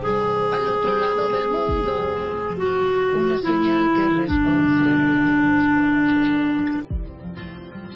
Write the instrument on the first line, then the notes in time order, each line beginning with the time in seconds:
clarinet
0.02 G#4
2.57 F#4
3.42 E4
4.26 D4